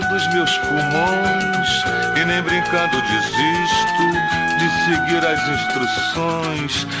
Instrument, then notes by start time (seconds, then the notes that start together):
trumpet
0.00 F#5
2.45 G#5
3.32 A5
4.13 G#5
4.91 F#5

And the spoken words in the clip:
dos meus pulmões, e nem brincando desisto de seguir as instruções